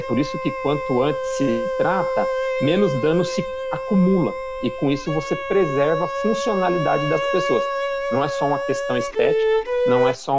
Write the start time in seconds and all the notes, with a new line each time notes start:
0.00 C5
5.06 C#5
9.14 A4
9.65 B4